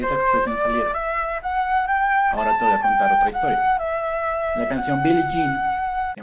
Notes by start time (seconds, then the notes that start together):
0.01 C5
0.46 D5
0.93 E5
1.42 F#5
1.87 G5
2.36 A5
2.82 G5
3.33 F#5
3.78 E5
4.75 F#5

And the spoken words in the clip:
esa expresión saliera. Ahora te voy a contar otra historia la canción Billie Jean de